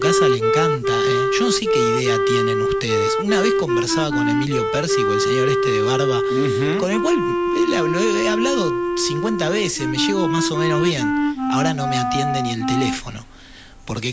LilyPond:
\new Staff \with { instrumentName = "clarinet" } { \time 4/4 \tempo 4 = 148 g'4 a'4 g'2 | a'4 g'2 a'4 | g'4 f'8 e'8 d'4 a'4 | g'1~ |
g'4 f'2.~ | f'1 | dis'8 d'8 e'4 f'4 d'4 | c'4 b2 c'4 | }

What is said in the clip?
casa le encanta. ¿eh? Yo no sé qué idea tienen ustedes. Una vez conversaba con Emilio Pérsico, el señor este de barba, con el cual lo he hablado 50 veces, me llevo más o menos bien. Ahora no me atiende ni el teléfono. Porque